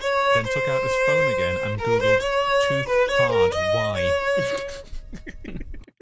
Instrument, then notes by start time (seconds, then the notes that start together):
violin
0.00 C#5
0.44 C5
1.78 A#4
2.00 C5
2.20 C#5
2.86 B4
3.08 C#5
3.30 A#4
3.51 D#5
3.94 C#5